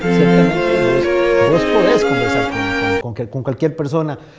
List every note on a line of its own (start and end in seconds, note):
0.00 0.51 F3
0.00 0.51 C4
0.00 0.52 A4
0.00 1.00 F5
0.51 1.01 A3
0.51 1.51 F4
0.51 1.03 C5
1.03 1.51 A#3
1.03 1.50 A#4
1.03 1.53 C#5
1.50 2.01 C4
1.50 1.99 D#4
1.50 2.50 G#4
1.50 2.02 D#5
1.99 2.99 C#4
1.99 2.49 C#4
1.99 2.51 F5
2.49 2.99 A#3
2.49 3.01 A#4
2.49 3.01 G5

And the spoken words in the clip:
Ciertamente vos, vos podés conversar con, con- con con cualquier persona